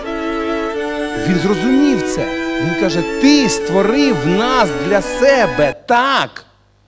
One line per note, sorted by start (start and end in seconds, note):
0.00 0.71 C#4
0.00 0.74 E4
0.00 1.45 A4
0.00 0.76 E5
0.72 1.43 D4
0.72 1.10 D4
0.72 2.18 F#5
1.13 1.48 E4
1.45 2.17 D#4
1.45 2.18 F#4
1.45 2.86 B4
2.18 2.89 E4
2.18 3.61 E4
2.18 2.89 G5
2.86 3.60 C#4
2.86 4.99 A4
2.86 3.60 A5
3.60 4.66 D4
3.60 5.72 D4
3.60 5.02 F#5
4.66 5.01 C#4
4.99 5.72 B3
4.99 5.71 B4
4.99 5.72 G#5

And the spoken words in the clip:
Він зрозумів це. Він каже: Ти створив нас для себе так,